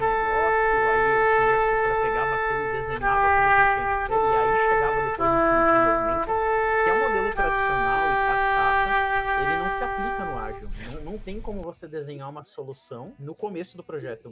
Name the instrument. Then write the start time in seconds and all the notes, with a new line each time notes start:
oboe
0.00 A4
3.00 G4
4.09 A4
5.18 E4
6.27 A4
7.35 G4